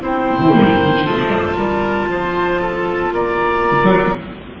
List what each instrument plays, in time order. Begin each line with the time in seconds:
0.00 bassoon C4, clarinet E4, oboe C5, flute G5
0.54 bassoon A#3
1.03 bassoon A3, clarinet F4, flute A5
1.56 bassoon G3, oboe A#4
2.08 bassoon F3, oboe C5
2.61 oboe A4
3.12 bassoon A#3, oboe D5, flute A#5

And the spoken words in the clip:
волей Ичха-шакти. Итак,